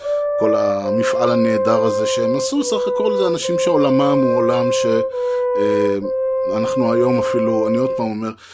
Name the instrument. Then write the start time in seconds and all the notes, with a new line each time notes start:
horn
0.00 D5
0.83 C5
2.56 B4
3.41 C5
5.11 B4
6.00 C5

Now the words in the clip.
כל המפעל הנהדר הזה שהם עשו, סך הכל זה אנשים שעולמם הוא עולם ש... אה, אנחנו היום אפילו, אני עוד פעם אומר,